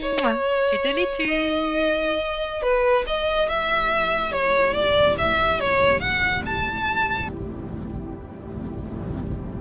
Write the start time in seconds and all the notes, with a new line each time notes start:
0.02 C#5
1.27 D#5
2.62 B4
3.06 D#5
3.48 E5
4.32 C#5
4.73 D5
5.18 E5
5.59 C#5
6.00 F#5
6.45 A5